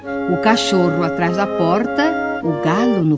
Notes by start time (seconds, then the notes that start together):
0.00 C#4 G#4 F5
1.21 G#3 C4 D#5
1.83 C#4 F5
2.11 D#4
2.41 A#3 F4 A#4 D5
2.73 G4